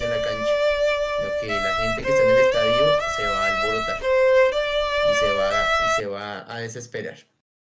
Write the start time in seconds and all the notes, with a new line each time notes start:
0.00 D5
1.48 E5
2.03 C5
2.52 D5
3.00 E5
4.01 C5
4.52 D5
5.50 E5